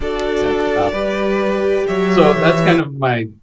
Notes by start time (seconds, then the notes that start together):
0.00 D4 F#4 A4 D5
0.92 G3 G4 B4
1.87 F#3 C#5 E5
2.34 E3